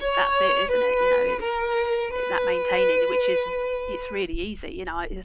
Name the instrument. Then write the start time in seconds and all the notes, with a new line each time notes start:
violin
0.00 C#5
0.68 B4
1.40 A#4
2.10 B4